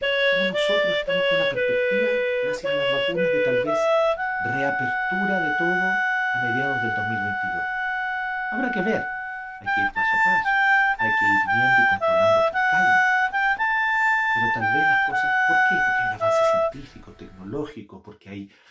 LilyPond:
\new Staff \with { instrumentName = "clarinet" } { \time 4/4 \tempo 4 = 115 cis''4 d''4 cis''4 b'4~ | b'4 cis''4 b'4 e''4 | fis''1~ | fis''1~ |
fis''2~ fis''8 g''8 a''4 | g''4 a''4 g''4 e''4 | fis''4. g''8 a''2 | g''4 fis''2 e''4 | }